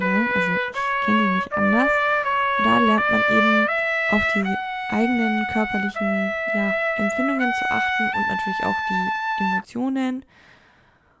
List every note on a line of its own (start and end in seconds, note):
0.00 0.73 B4
0.74 1.48 C#5
1.51 2.24 D5
2.24 2.97 C#5
2.97 3.68 D5
3.68 4.42 E5
4.44 5.92 F#5
5.95 7.39 E5
7.39 8.13 F#5
8.13 9.61 A5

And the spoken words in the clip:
lang, also ich kenne die nicht anders. Und da lernt man eben auf die eigenen körperlichen ja, Empfindungen zu achten und natürlich auch die Emotionen.